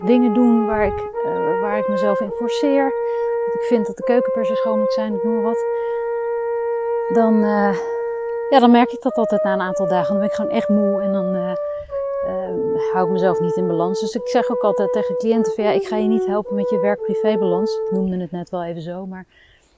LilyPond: \new Staff \with { instrumentName = "horn" } { \time 4/4 \tempo 4 = 106 gis'2 ais'4 c''4 | ais'2. c''4~ | c''4 ais'2.~ | ais'1 |
dis''4 d''2.~ | d''4 cis''4 a'2~ | a'4 b'2 a'8 g'8 | fis'4 b'4 a'2 | }